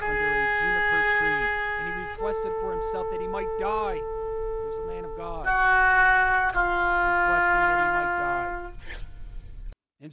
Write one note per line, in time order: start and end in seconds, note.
0.00 2.18 G#4
2.18 5.43 A4
5.43 6.53 F#4
6.54 8.72 F4